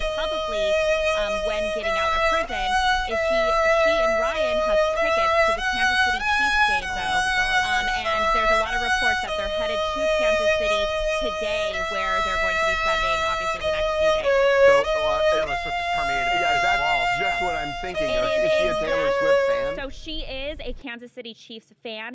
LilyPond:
\new Staff \with { instrumentName = "violin" } { \time 4/4 \tempo 4 = 97 dis''2. e''4 | fis''4 e''2 dis''4 | e''4 fis''4 gis''4 fis''4~ | fis''4 e''4 fis''4 dis''4~ |
dis''2. e''4~ | e''2 dis''4 cis''4 | dis''4 f''2.~ | f''4 dis''4. cis''4. | }